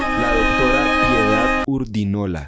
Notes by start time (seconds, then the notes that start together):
0.00 C4 D#4 D#5 G#5